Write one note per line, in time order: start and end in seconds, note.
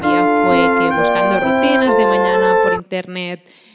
0.00 0.47 D4
0.00 1.38 F4
0.00 0.92 A4
0.00 0.90 F5
0.49 0.93 C4
0.90 1.40 A#3
0.90 1.82 G5
0.97 1.40 D5
1.40 1.85 C4
1.40 1.86 E4
1.40 2.78 C5
1.85 2.77 A3
1.85 2.32 F4
1.85 2.78 A5
2.32 2.78 A4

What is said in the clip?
día fue que buscando rutinas de mañana por internet,